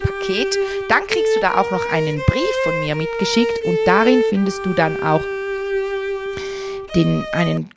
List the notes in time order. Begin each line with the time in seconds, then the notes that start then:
0.00 G4
1.08 A4
1.47 A#4
2.16 C5
2.92 A#4
3.61 A4
4.35 G4
6.88 D#5